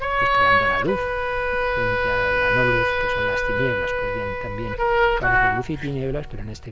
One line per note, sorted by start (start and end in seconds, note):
0.00 0.85 C#5
0.86 4.78 B4
4.78 5.21 A#4
5.21 5.64 F#4